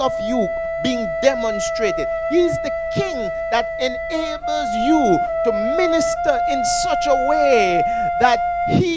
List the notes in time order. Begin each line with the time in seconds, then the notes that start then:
0.00 E5
4.40 F5
5.27 E5
6.15 F5